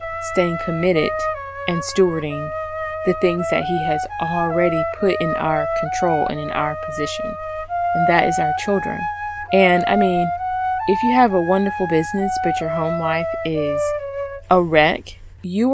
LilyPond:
\new Staff \with { instrumentName = "flute" } { \time 4/4 \tempo 4 = 133 e''2 dis''4 cis''4~ | cis''4 dis''2~ dis''8 e''8 | fis''4 gis''4 e''4 dis''4 | e''4 fis''4 dis''2~ |
dis''4 f''4 fis''4 gis''4~ | gis''4 f''2 fis''4 | a''4 gis''2 fis''4 | e''2 d''4 cis''4 | }